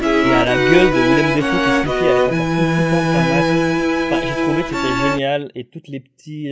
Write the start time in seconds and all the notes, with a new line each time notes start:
0.00 C#4 E4 G#4 E5
0.24 A#4
0.45 D#4 F#4 B4 F#5
0.92 E4 G#5
1.38 A#3 C#4 C#5 F#5
1.85 B3 F#4 B4 D#5
2.29 E3 E4 G#5
3.79 E4
4.72 C#4 C#5 A5